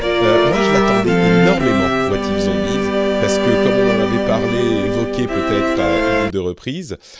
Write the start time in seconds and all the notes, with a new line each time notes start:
0.00 A#3 F4 A#4 D5
0.26 A3
0.52 G3 G4 E5
1.04 F3 C4 A4 F5
1.57 C3 G4 E5
2.11 G3 B3 D5
5.27 C4 E4 E5
5.76 A3 C5 F5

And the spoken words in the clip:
Euh, moi, je l'attendais énormément, What If Zombies, parce que comme on en avait parlé, évoqué peut-être à une ou deux reprises,